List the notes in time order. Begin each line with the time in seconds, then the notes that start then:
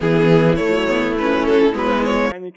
0.00 E3 B3 E4 G#4
0.55 A3 C#5
0.87 B3
1.18 C#4 B4
1.45 A4
1.72 G#3 B3 B4
2.04 C#5